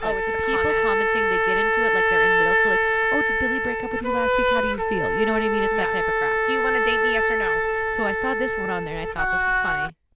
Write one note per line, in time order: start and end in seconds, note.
0.00 4.02 A4
4.04 4.77 B4
4.77 9.15 A4
9.15 9.88 F#4